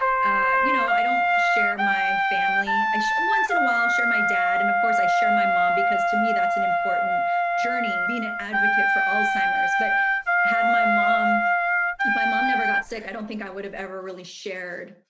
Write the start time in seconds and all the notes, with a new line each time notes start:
0.00 C5
0.87 F5
1.77 G5
2.66 A5
3.48 F5
8.51 G5
10.25 F5
11.98 G5